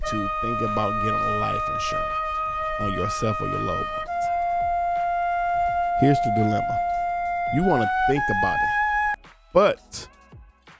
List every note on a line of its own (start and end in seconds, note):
0.02 4.07 D#5
4.07 7.61 F5
7.61 8.12 F#5
8.15 9.14 G#5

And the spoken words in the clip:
to think about getting life insurance on yourself or your loved ones. Here's the dilemma. You want to think about it. But